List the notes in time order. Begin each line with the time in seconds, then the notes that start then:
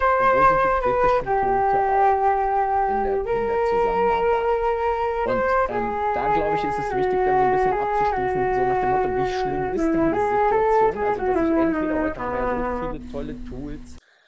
0.00 C5
0.81 B4
1.25 G4
3.25 A#4
5.27 C5
5.69 G#4
6.90 F#4
7.71 G#4
8.12 F#4
9.75 E4
10.12 G#4
10.51 A4
10.95 G#4
11.17 F#4
11.35 E4
11.73 D#4
12.17 B3